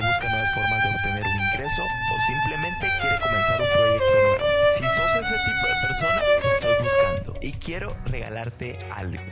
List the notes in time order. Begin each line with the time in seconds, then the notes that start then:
0.00 F5
0.20 G5
1.21 A5
1.38 G5
1.64 A5
2.81 G5
2.99 F5
3.20 E5
3.59 D5
3.99 C5
4.39 D5
4.82 E5
5.21 F#5
6.00 E5
6.20 D5
6.41 C#5
6.62 D5
6.83 C#5